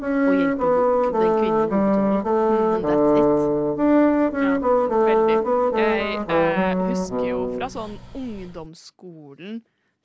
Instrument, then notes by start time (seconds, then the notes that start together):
bassoon
0.00 C#4
0.58 B3
1.11 A3
1.69 G3
2.23 A3
2.81 D3
3.76 D4
4.31 C#4
4.61 B3
4.88 A3
5.43 B3
5.71 A3
5.97 G#3
6.27 E3
6.54 F#3
7.07 B2